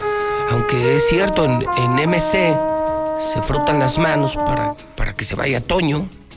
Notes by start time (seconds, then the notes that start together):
0.00 G#4
0.81 A#4
1.21 D#4
1.65 F4
2.05 D#4
3.52 D4
3.93 D#4
4.34 D4